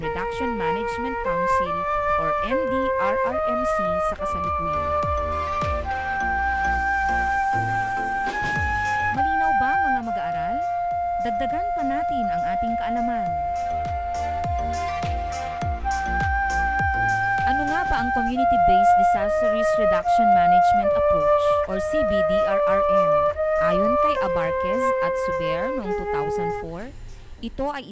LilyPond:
\new Staff \with { instrumentName = "flute" } { \time 4/4 \tempo 4 = 72 ais'4. c''8 d''4 c''4 | dis''4 d''2 g''4~ | g''2 gis''4 g''4 | f''1~ |
f''2. g''4~ | g''2 f''4 dis''4 | f''4 d''4 dis''4 d''4 | dis''8 d''8 c''2 gis'4 | }